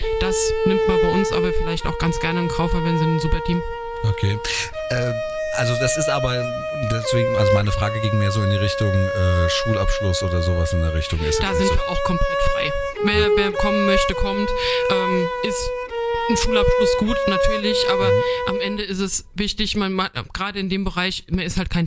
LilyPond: \new Staff \with { instrumentName = "violin" } { \time 4/4 \tempo 4 = 102 a'2. ais'4~ | ais'1 | dis''1 | c''4 cis''2.~ |
cis''2. a'8 b'8 | cis''2 gis'4 cis''4 | b'2. ais'4 | b'4 cis''4 b'2 | }